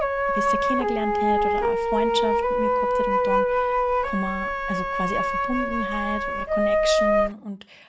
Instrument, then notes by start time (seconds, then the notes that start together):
flute
0.00 C#5
0.80 G#4
1.61 A#4
2.41 B4
4.03 C#5
6.46 D#5